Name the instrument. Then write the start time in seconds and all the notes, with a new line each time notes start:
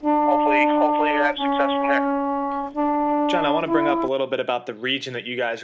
saxophone
0.00 D4
1.34 C#4
2.71 D4
3.63 E4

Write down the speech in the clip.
hopefully, hopefully you have success from there. John, I want to bring up a little bit about the region that you guys